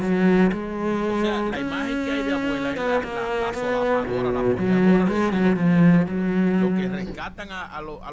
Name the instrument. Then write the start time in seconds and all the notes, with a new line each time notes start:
cello
0.00 F#3
0.52 G#3
1.55 C#4
2.76 B3
3.03 A#3
3.53 B3
4.06 B2
4.57 F#3
5.07 G#3
5.32 F#3
5.56 F3
6.06 F#3